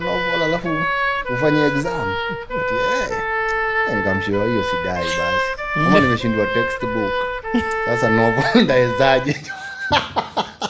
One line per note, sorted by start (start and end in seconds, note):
0.00 0.61 B4
0.65 1.25 C#5
1.25 1.83 B4
1.83 2.45 A#4
2.49 3.09 B4
3.09 4.32 A4
4.32 4.93 B4
4.95 5.56 C5
5.57 6.19 D5
6.19 6.79 C5
6.79 7.41 B4
7.43 8.66 A4
8.66 9.28 B4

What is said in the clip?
novel alafu ufanye exam. Ati hey. hey, nikamshoa hiyo sidai basi. Kama nimeshindwa textbook. Sasa novel ndaezaje?